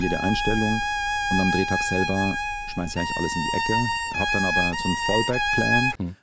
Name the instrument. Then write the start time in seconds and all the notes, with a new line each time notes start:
violin
0.00 G#5
2.95 A#5
4.14 G#5
4.72 A#5
5.33 G#5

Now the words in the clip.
jede Einstellung und am Drehtag selber schmeiße ich eigentlich alles in die Ecke, habe dann aber so einen Fallback-Plan, mhm.